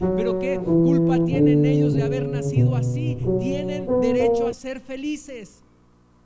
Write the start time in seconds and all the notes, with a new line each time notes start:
0.00 F#3
0.66 E3
1.32 D3
1.91 C#3
2.55 B2
3.25 F#3
3.87 B3
4.19 A#3